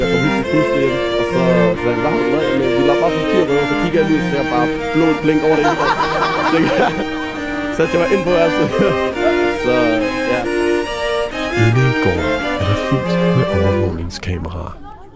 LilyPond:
<<
  \new Staff \with { instrumentName = "violin" } { \time 4/4 \tempo 4 = 138 f''4 c''4 d''4 c''4 | ais'4. c''8 d''4 dis''4 | f''4 g''2 f''4 | g''1~ |
g''2 gis''4 g''4 | dis''4 f''4 g''4 gis''4 | ais''2 gis''4 g''4 | f''4 dis''4 d''2 | }
  \new Staff \with { instrumentName = "violin" } { \time 4/4 a'8 ais'8 c''4. ais'4 a'8 | f'2 ais'4. a'8 | ais'1~ | ais'1~ |
ais'2 c''4 d''4 | c''4 ais'2 c''4 | ais'4 d''4 dis''8 f''8 ais'4 | c''8 d''4 c''4. b'4 | }
  \new Staff \with { instrumentName = "viola" } { \time 4/4 c'4 f'2. | d'4. dis'8 f'4 dis'4 | d'4 dis'2~ dis'8 d'8 | dis'1~ |
dis'2. d'4 | g'4 f'4 dis'2 | f'4 ais'4 dis'8 f'8 g'8 dis'8~ | dis'8 d'8 dis'8 g'8 gis'4 g'8 f'8 | }
  \new Staff \with { instrumentName = "cello" } { \time 4/4 f8 g8 a4 ais4 f4 | ais,4 ais2 c'4 | ais8 gis8 g8 f8 dis4 ais4 | dis1 |
dis'4 d'4 c'4 b4 | c'4 d'4 dis'4 c'4 | d'4 ais4 c'8 d'8 dis'4 | a8 b8 c'4 f4 g4 | }
>>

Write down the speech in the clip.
jeg kom helt forpustet hjem. Og så, så sagde han, hvad har du lavet? Jamen, vi lavede bare politi og røver, og så kigger jeg ud, og så ser jeg bare blå blink over det hele går. så jeg var ind på altid. så ja. Inde i gården er der fyldt med overvågningskameraer.